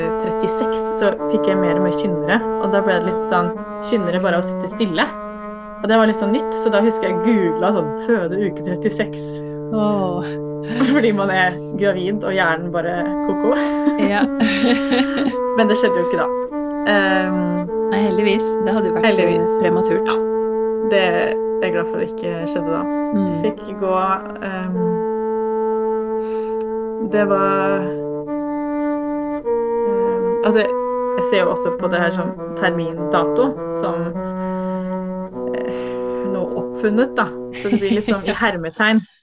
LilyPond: \new Staff \with { instrumentName = "bassoon" } { \time 4/4 \tempo 4 = 51 a4 d4 a4 gis8 fis8 | gis4 a2 d4~ | d2. d'4 | cis'4 b4 d'4 a4~ |
a2. d'4 | gis4 a2 d4 | d'4 ais4 b4 fis8 e8 | d8 e8 fis4 b,2 | }